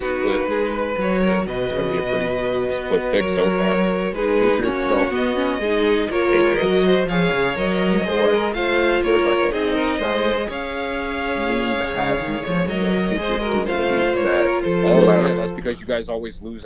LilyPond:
<<
  \new Staff \with { instrumentName = "violin" } { \time 4/4 \tempo 4 = 123 b'2 cis''4 dis''4~ | dis''2~ dis''8 cis''4.~ | cis''8 b'4 cis''4 dis''4.~ | dis''8 cis''4 dis''4 f''4 dis''8~ |
dis''4. f''4 cis''4 dis''8~ | dis''4. f''2~ f''8~ | f''4. cis''8 dis''2 | f''4 cis''4 c''2 | }
  \new Staff \with { instrumentName = "violin" } { \time 4/4 fis'4 gis'8 b'4 ais'8 b'4~ | b'2~ b'8 ais'4.~ | ais'8 gis'4 fis'2 gis'8~ | gis'8 ais'4. c''8 cis''4.~ |
cis''8 c''8 ais'8 c''4 ais'4 gis'8 | ais'8 c''4 cis''2~ cis''8~ | cis''2. c''8 ais'8 | c''4. ais'8 a'2 | }
  \new Staff \with { instrumentName = "viola" } { \time 4/4 dis'2 fis'2~ | fis'1~ | fis'8 dis'4 cis'4 b8 cis'8 dis'8~ | dis'8 f'4 fis'4 gis'4 ais'8~ |
ais'8 gis'4 f'2 dis'8~ | dis'8 gis'2.~ gis'8~ | gis'2 ais'4 gis'8 fis'8 | f'1 | }
  \new Staff \with { instrumentName = "cello" } { \time 4/4 b8 ais8 gis4 fis4 b,8 cis8 | b,4. b4 fis4.~ | fis8 gis4 ais4 b4 gis8~ | gis8 ais8 gis8 fis4 f8 cis8 fis8~ |
fis8 gis4 a4 ais4 c'8~ | c'8 gis4 cis'2~ cis'8~ | cis'8 cis8 dis8 f8 fis4 gis4 | a4 ais4 f2 | }
>>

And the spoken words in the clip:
split. It, it's going to be a pretty split pick so far. Patriots Dolphins. Patriots. You know what? There's like a, a giant meme, half meme in the Patriots community that Oh yeah, that's because you guys always lose